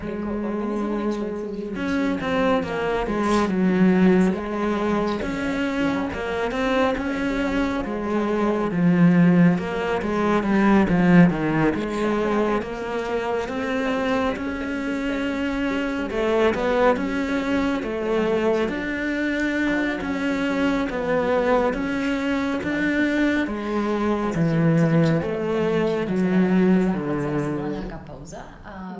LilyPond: \new Staff \with { instrumentName = "cello" } { \time 4/4 \tempo 4 = 69 gis2 cis'8 c'8 ais8 gis8 | fis4 gis4 cis'4 ais8 c'8 | cis'4 gis4 f4 ais8 gis8 | g8 f8 dis8 gis4 ais4 c'8~ |
c'8 cis'2 a8 b8 cis'8~ | cis'8 a4 d'4. cis'4 | b4 cis'4 d'4 gis4 | e4 a4 fis4 d4 | }